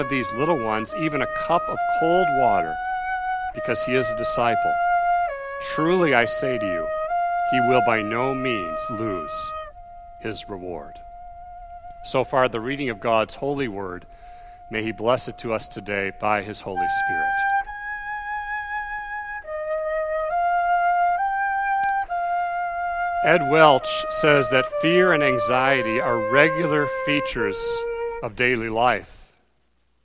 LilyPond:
\new Staff \with { instrumentName = "flute" } { \time 4/4 \tempo 4 = 68 cis''4 dis''4 f''4 fis''4 | dis''4 f''4 cis''4 dis''4 | f''4 dis''2 f''4~ | f''1~ |
f''2. g''4 | gis''2 dis''4 f''4 | g''4 f''2 dis''4 | d''4 c''2 ais'4 | }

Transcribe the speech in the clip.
of these little ones even a cup of cold water because he is a disciple, truly I say to you, he will by no means lose his reward. So far, the reading of God's holy word. May he bless it to us today by his Holy Spirit. Ed Welch says that fear and anxiety are regular features of daily life.